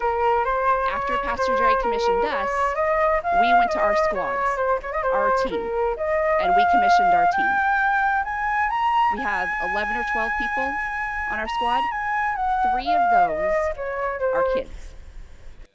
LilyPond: \new Staff \with { instrumentName = "flute" } { \time 4/4 \tempo 4 = 131 ais'4 c''4 cis''4 c''4 | ais'4 cis''4 dis''4 f''4 | dis''4 cis''4 c''8 cis''16 dis''16 c''4 | ais'4 dis''4 f''2 |
g''2 gis''4 ais''4 | gis''1~ | gis''4 ais''4 gis''4 fis''4 | f''4 dis''4 cis''4 c''4 | }